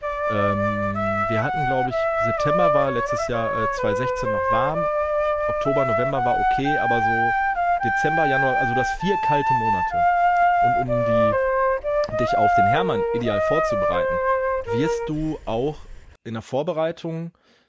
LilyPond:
\new Staff \with { instrumentName = "flute" } { \time 4/4 \tempo 4 = 127 d''2 e''4 fis''4 | e''4 d''4 cis''8 d''16 e''16 cis''4 | b'4 c''4 d''2 | e''4 fis''4 g''2 |
f''8 g''2~ g''8 a''4~ | a''4 f''2 d''4 | c''4 d''8 dis''8 f''4 ais'4 | dis''4 d''8 c''4. ais'4 | }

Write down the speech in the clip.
ähm, wir hatten glaube ich September war letztes Jahr äh, 2016 noch warm Oktober November war okay aber so Dezember, Januar, also das vier kalte Monate. Und um die dich auf den Hermann ideal vorzubereiten, wirst du auch in der Vorbereitung